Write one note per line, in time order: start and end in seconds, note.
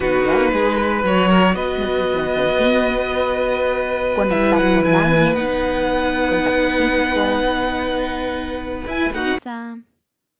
0.00 0.25 B3
0.00 1.04 D#4
0.00 0.51 F#4
0.00 1.04 B4
0.25 0.51 A#3
0.52 1.03 G#3
0.52 0.76 G#4
0.76 1.28 B4
1.03 1.54 F#3
1.03 4.30 F#4
1.03 1.55 C#5
1.28 1.54 A#4
1.54 4.28 B3
1.54 9.38 B4
1.54 4.29 D#5
4.29 4.56 G3
4.29 5.34 E4
4.29 4.55 E5
4.55 4.82 F#3
4.55 4.81 F#5
4.84 5.32 E3
4.84 5.35 G#5
5.32 8.84 B3
5.32 8.86 D#4
5.32 8.87 F#5
8.86 9.12 E4
8.86 9.13 G#5
9.12 9.38 D#4
9.12 9.39 F#4
9.12 9.39 F#5